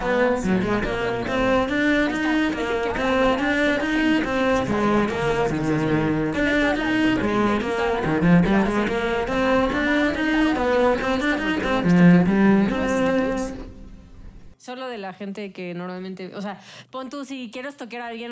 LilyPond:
\new Staff \with { instrumentName = "cello" } { \time 4/4 \tempo 4 = 142 b4 fis8 gis8 ais4 c'4 | d'4 dis'4 ais4 c'4 | d'4 dis'4 c'4 gis4 | ais4 dis2 d'4 |
dis'4 gis4 ais4 dis8 f8 | g8 gis8 ais4 c'4 d'4 | dis'4 b4 c'8 d'8 dis'8 c'8 | f4 g4 c'2 | }